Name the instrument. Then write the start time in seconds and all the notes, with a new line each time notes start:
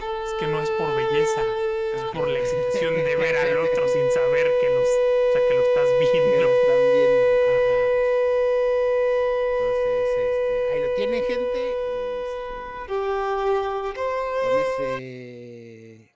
violin
0.00 A4
2.16 B4
12.87 G4
13.95 C5